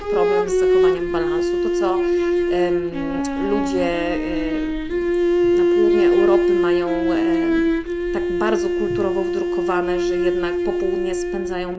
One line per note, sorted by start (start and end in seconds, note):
0.00 0.46 G#4
0.46 0.96 F#4
0.97 2.92 F4
2.92 3.90 C#4
3.92 4.89 D#4
4.89 6.86 F4
6.86 7.84 E4
7.85 11.75 F4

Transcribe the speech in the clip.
problem z zachowaniem balansu. To, co um, ludzie um, na południe Europy mają um, tak bardzo kulturowo wdrukowane, że jednak popołudnie spędzają